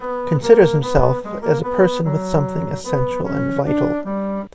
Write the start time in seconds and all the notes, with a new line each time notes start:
0.00 B3
0.42 A#3
0.81 B3
1.24 G#3
1.41 A#3
1.62 B3
2.03 F#3
2.83 B3
3.23 C#4
3.64 D4
4.04 G3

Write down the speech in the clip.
considers himself as a person with something essential and vital.